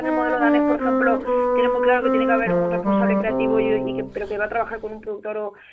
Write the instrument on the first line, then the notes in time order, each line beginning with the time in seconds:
bassoon
0.00 D#4
0.38 D4
0.78 C4
1.24 B3
2.00 C4
2.45 F3
2.82 G3
3.25 C3